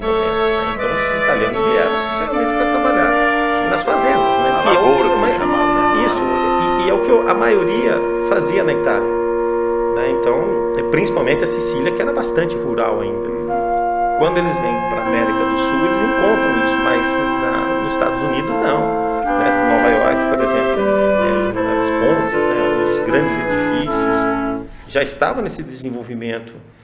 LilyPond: <<
  \new Staff \with { instrumentName = "flute" } { \time 4/4 \tempo 4 = 78 e''2. f''4~ | f''4 g''4 a''4 ais''16 a''8 ais''16 | a''4 ais''2.~ | ais''1~ |
ais''4. f''4 gis''4 g''8~ | g''1 | f''2 e''4 d''4 | c''4 b'2 a'4 | }
  \new Staff \with { instrumentName = "oboe" } { \time 4/4 cis''4 d''4 cis''4 d''4~ | d''4 c''2 d''4 | dis''4 cis''2.~ | cis''1~ |
cis''2~ cis''8 c''4.~ | c''1~ | c''4 g'4. c''8 b'4 | a'2 gis'4 e'4 | }
  \new Staff \with { instrumentName = "clarinet" } { \time 4/4 a'4 b'4 a'2 | ais'4 g'4 f'2~ | f'1~ | f'1~ |
f'2.~ f'8 e'8~ | e'1~ | e'4 d'4 e'8 g'4 f'8 | e'4 f'4 e'8 d'8 cis'4 | }
  \new Staff \with { instrumentName = "bassoon" } { \time 4/4 a4 gis4 a4 d'4~ | d'4 e'4 f'4 d'4 | c'4 ais2.~ | ais1~ |
ais2~ ais8 f4 c'8~ | c'1 | a4 b4 c'4 g4 | a4 d4 e4 a,4 | }
>>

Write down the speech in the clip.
momento. Né? Então, os italianos vieram geralmente para trabalhar Sim. nas fazendas. Né? Na que lavoura, é como chamavam, né? Na isso, e, e, é o que a maioria fazia na Itália. Né? Então, é, principalmente a Sicília, que era bastante rural ainda. Uhum. Quando eles vêm para a América do Sul, eles encontram isso, mas na, nos Estados Unidos não. Né? Nova York, por exemplo, né, as pontes, né, os grandes edifícios, já estavam nesse desenvolvimento